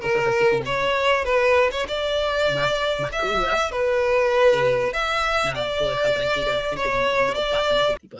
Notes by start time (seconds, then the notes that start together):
0.00 A#4
0.65 C#5
1.24 B4
1.71 C#5
1.87 D5
3.12 E5
3.71 B4
4.93 E5
5.55 D5
6.76 C#5
7.34 D5